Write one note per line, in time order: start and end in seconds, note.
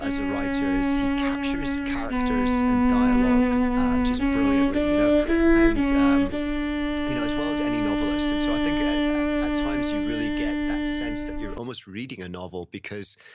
0.00 2.10 C#4
2.10 4.19 B3
4.19 4.72 C#4
4.73 5.26 D4
5.28 5.75 E4
5.75 6.28 C#4
6.31 11.57 D4